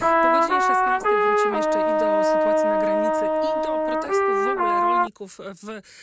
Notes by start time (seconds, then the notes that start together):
0.00 E4
0.50 F#4
1.04 G#4
1.53 D#4
4.08 G4
4.57 F4